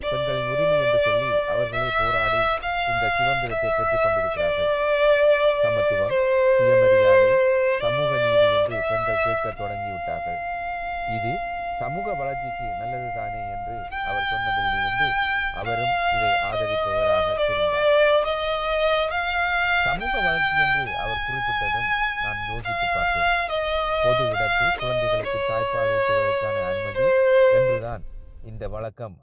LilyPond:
\new Staff \with { instrumentName = "violin" } { \time 4/4 \tempo 4 = 69 d''2 e''4 f''4 | e''4 d''2 c''4~ | c''4 d''4 e''4 f''4~ | f''1 |
g''2 f''4 dis''4 | d''4 dis''4 f''4 g''4 | gis''2 f''4 dis''4 | f''8 dis''8 cis''2 c''4 | }